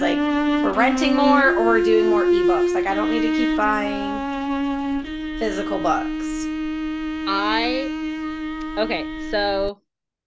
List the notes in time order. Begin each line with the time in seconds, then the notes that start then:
0.00 D4
0.75 C4
1.44 F4
2.89 D#4
3.60 C#4
5.04 D#4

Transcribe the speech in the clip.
Like we're renting more or we're doing more ebooks. Like I don't need to keep buying physical books. I okay, so